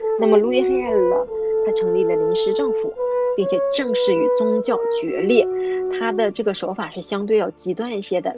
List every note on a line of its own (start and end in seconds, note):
0.00 0.19 A4
0.19 0.41 G4
0.42 0.84 F#4
0.84 1.26 B4
1.27 2.96 A4
2.96 3.38 B4
3.38 3.80 C#5
3.80 4.65 B4
4.65 5.06 A#4
5.06 6.34 F#4